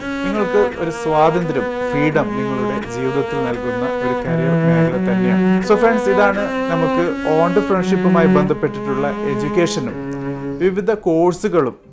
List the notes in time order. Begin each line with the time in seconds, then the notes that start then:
0.00 C#4
0.35 B3
0.74 A#3
1.42 B3
2.12 G#3
2.84 A#3
3.54 B3
4.26 E3
4.92 F#3
5.63 B3
6.35 C4
7.06 C#4
7.76 F#3
8.47 G#3
9.90 C#3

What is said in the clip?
നിങ്ങൾക്ക് ഒരു സ്വാതന്ത്ര്യം ഫ്രീഡം നിങ്ങളുടെ ജീവിതത്തിൽ നൽകുന്ന ഒരു കരിയർ മേഖല തന്നെയാണ്. സോ ഫ്രണ്ട്സ് ഇതാണ് നമുക്ക് ഓണ്ടർപ്രണർഷിപ്പുമായി ബന്ധപ്പെട്ടിട്ടുള്ള എഡ്യൂക്കേഷനും വിവിധ കോഴ്സുകളും